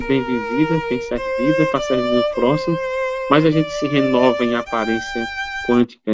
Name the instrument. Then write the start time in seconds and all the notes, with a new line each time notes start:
violin
0.00 A#4
1.17 C5
1.75 D5
2.33 C5
3.51 D5
4.66 G5